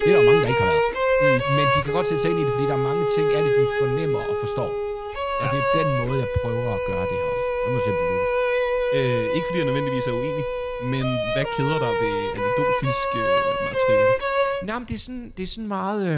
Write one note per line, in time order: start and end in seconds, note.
0.00 0.46 G#4
0.46 0.92 A#4
0.94 1.39 C5
1.39 1.84 C#5
1.85 5.14 G#4
5.14 6.06 C#5
6.08 11.00 B4
11.00 11.43 D#5
11.43 12.35 A#4
12.36 12.82 B4
12.83 13.73 C#5
13.73 14.19 C5
14.20 14.65 C#5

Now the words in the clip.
Det er der jo mange, der ikke har været. Mm. Men de kan godt sætte sig ind i det, fordi der er mange ting af det, de fornemmer og forstår. Ja. Og det er den måde, jeg prøver at gøre det her også. Så må se, om det lykkes. Øh, ikke fordi jeg nødvendigvis er uenig, men hvad keder dig ved anekdotisk øh, materiale? Nej, men det er sådan, det er sådan meget...